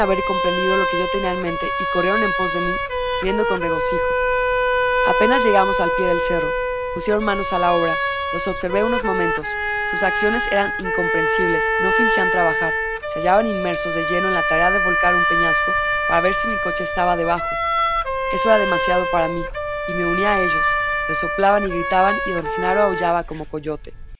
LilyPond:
\new Staff \with { instrumentName = "oboe" } { \time 4/4 \tempo 4 = 83 c''2 cis''2 | b'8 ais'8 b'2.~ | b'2 cis''2 | b'8 a'8 gis'2 a'4~ |
a'2 d''2~ | d''1 | e''4 c''2 d''4~ | d''2 cis''4 a'4 | }